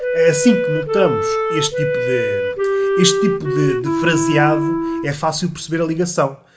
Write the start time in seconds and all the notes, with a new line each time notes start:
0.00 B4
0.86 A4
1.71 B4
2.56 G4
3.41 F#4
3.81 E4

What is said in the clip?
assim que notamos este tipo de, este tipo de, de fraseado, é fácil perceber a ligação.